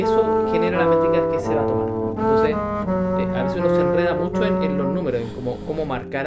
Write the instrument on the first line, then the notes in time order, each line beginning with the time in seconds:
bassoon
0.00 A3
0.72 E3
1.42 A2
2.15 A3
2.49 G#3
2.85 F#3
3.57 F3
4.32 F#3